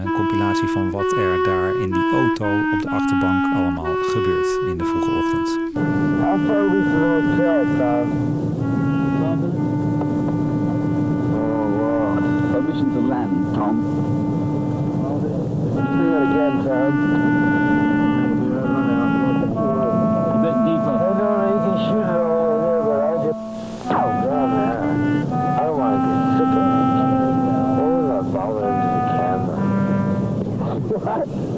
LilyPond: \new Staff \with { instrumentName = "clarinet" } { \time 4/4 \tempo 4 = 63 e'4 fis'4 e'8 dis'8 cis'4 | fis'4 e'4 d'2~ | d'4 cis'4 d'2~ | d'1~ |
d'8 cis'4 d'2 cis'8~ | cis'8 a2.~ a8~ | a4 b8 c'8 d'8 b8 c'4~ | c'2 b4 g4 | }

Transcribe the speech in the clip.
een compilatie van wat er daar in die auto op de achterbank allemaal gebeurt in de vroege ochtend. How far the hotel, Tom? Oh, wow. Permission to land, Tom. You say that again, Tom. I run out. A bit deeper. Hey, no, you can shoot it all over there, but I just... Oh, God, man. I don't want to get sick in it. What was I vomiting into the camera? what?